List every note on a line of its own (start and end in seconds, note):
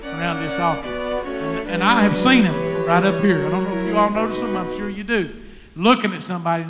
0.00 0.82 A#3
0.00 0.82 C#4
0.00 0.83 D5
0.00 0.82 F#5
0.82 1.23 B3
0.82 1.26 B3
0.82 1.65 F#4
0.82 1.23 D5
1.24 1.67 A3
1.24 1.63 C#4
1.24 1.65 C#5
1.63 2.07 G3
1.63 2.45 D4
1.63 3.27 B4
1.63 2.48 B4
2.07 2.46 F#3
2.45 3.28 E3
2.45 3.27 G4
2.45 4.11 C#5
3.27 4.11 F#3
3.27 3.70 F#4
3.27 4.09 A#4
3.71 4.11 E4
4.11 4.93 B2
4.11 4.94 D#4
4.11 4.95 F#4
4.11 4.93 B4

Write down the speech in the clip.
around this altar. And, and I have seen them from right up here. I don't know if you all notice them, I'm sure you do. Looking at somebody.